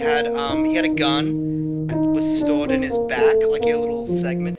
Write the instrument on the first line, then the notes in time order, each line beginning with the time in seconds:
tuba
0.00 A#3
0.49 D#4
0.93 D#3
1.91 D#4
2.40 D4
2.67 C4
2.90 A#3
3.16 A3
3.60 A#3
4.07 F3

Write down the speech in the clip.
had um he had a gun was stored in his back, like he had a little segment